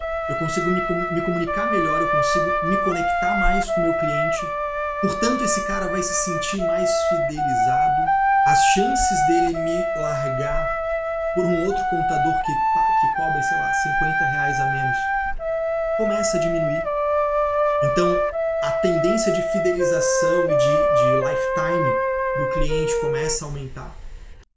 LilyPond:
\new Staff \with { instrumentName = "flute" } { \time 4/4 \tempo 4 = 82 e''2 d''2 | f''4 e''4 d''2~ | d''4 e''4 fis''4 g''4 | fis''4 e''2. |
fis''4 a''4 g''2~ | g''4 e''2 d''4~ | d''4 e''2 c''4 | d''4 c''2 ais'4 | }